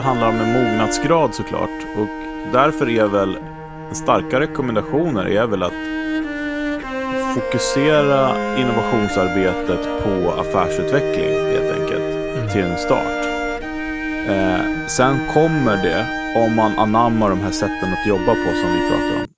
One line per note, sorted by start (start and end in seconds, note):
0.00 1.14 D4
0.00 1.14 F4
0.00 6.80 A#4
0.00 1.13 F5
1.13 9.07 D#4
1.13 3.41 D#4
1.13 7.92 G5
3.41 5.67 D#3
5.68 6.23 D#4
6.23 6.80 D4
6.82 7.38 C4
6.82 9.07 C5
7.38 7.94 A#3
7.92 9.08 G#3
7.92 9.61 F5
9.07 10.22 A#3
9.07 10.19 D4
9.07 19.25 A#4
9.66 12.47 D#5
10.19 12.48 D#3
10.19 12.46 G4
12.46 13.62 A#3
12.46 13.59 D4
12.46 13.60 F5
13.59 18.12 D#4
13.59 14.74 D#4
13.59 17.57 G5
14.74 15.87 D#3
15.89 18.13 D#4
17.58 18.14 G#5
18.13 19.25 D4
18.13 19.25 F4
18.13 19.25 A#5